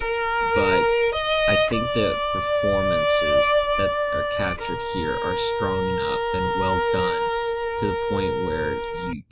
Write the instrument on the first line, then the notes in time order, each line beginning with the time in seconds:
violin
0.00 A#4
1.12 D#5
1.72 D5
4.58 A#4